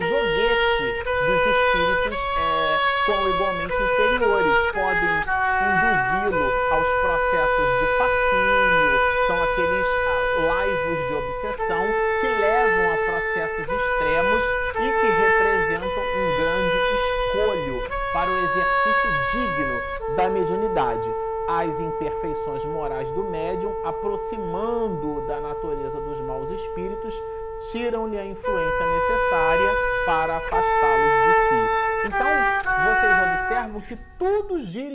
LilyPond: \new Staff \with { instrumentName = "oboe" } { \time 4/4 \tempo 4 = 57 ais'4 b'4 cis''4. b'8 | ais'8 gis'8 fis'4 b'2~ | b'2. a'4~ | a'4 b'4 a'4 b'4~ |
b'4 cis''2 a'4~ | a'1~ | a'2. b'4~ | b'4 a'4. g'8 fis'4 | }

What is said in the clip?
joguete dos espíritos é, igualmente inferiores. Podem induzi-lo aos processos de fascínio, são aqueles ah, laivos de obsessão que levam a processos extremos e que representam um grande escolho para o exercício digno da mediunidade as imperfeições morais do médium, aproximando-o da natureza dos maus espíritos, tiram-lhe a influência necessária para afastá-los de si. Então, vocês observam que tudo gira